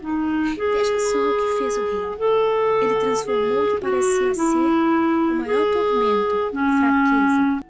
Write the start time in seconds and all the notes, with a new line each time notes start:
0.00 D#4
0.56 G#4
2.18 A4
3.24 G#4
3.81 F#4
4.35 E4
5.44 G#4
6.52 C#4